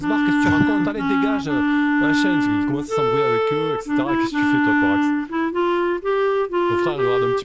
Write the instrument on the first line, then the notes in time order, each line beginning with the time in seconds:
clarinet
0.01 D4
0.95 C#4
1.46 D4
2.88 A4
3.85 D4
4.05 E4
4.31 D4
5.28 E4
5.52 F4
6.02 G4
6.49 F4
6.94 G4